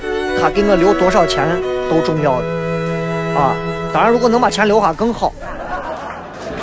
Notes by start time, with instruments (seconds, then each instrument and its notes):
0.00 cello D4, viola F#4, violin A4 F#5
0.27 violin B4
0.53 cello C#4, viola E4, violin C#5 E5
0.81 cello B3
1.08 cello A#3, viola F#4
1.61 cello B3, violin B4 D#5
2.15 cello E3, viola G#4, violin E5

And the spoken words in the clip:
他给我留多少钱都重要的啊。当然，如果能把钱留下更好。